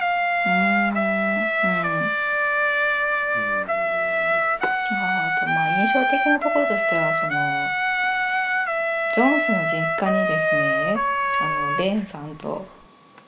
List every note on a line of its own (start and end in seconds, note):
0.00 0.91 F5
0.95 1.83 E5
1.83 3.64 D5
3.67 4.58 E5
4.60 5.46 F#5
5.46 6.37 G5
6.40 7.30 E5
7.30 8.66 F#5
8.66 10.02 E5
10.05 10.95 D#5
10.95 11.86 C#5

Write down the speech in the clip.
うーんうんああとまあ印象的なところとしてはそのジョンスの実家にですねあのベンさんと